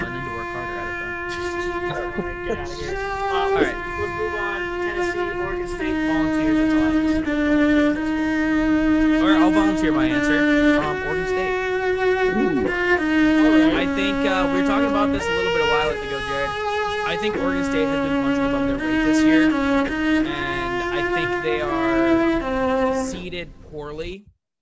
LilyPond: \new Staff \with { instrumentName = "cello" } { \time 4/4 \tempo 4 = 83 f'1 | g'4 f'2. | dis'2 d'4 dis'4~ | dis'2 d'4 fis'4~ |
fis'4. f'8 dis'4 cis'4~ | cis'4 ais'4 gis'2 | cis'2 dis'4 cis'8 dis'8 | f'2 e'4 c'4 | }